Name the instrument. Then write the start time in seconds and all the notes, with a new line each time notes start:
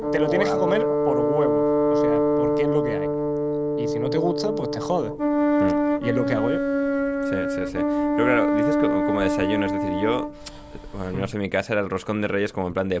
bassoon
0.00 D3
5.17 D4
6.00 C#4
7.73 D4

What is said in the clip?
te lo tienes que comer será. por huevos, o sea, porque es lo que hay. Y si no te gusta, pues te jodes. Mm. Y es lo que hago yo. Sí, sí, sí. Pero claro, dices co- como desayuno, es decir, yo, bueno, al menos en mi casa era el roscón de Reyes como en plan de